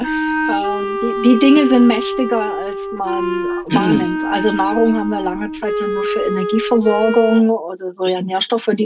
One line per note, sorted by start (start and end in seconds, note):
0.02 0.60 D#4
0.60 3.02 G4
3.04 3.64 F4
3.66 5.61 D#4
5.61 6.81 G#4
6.81 7.42 A#4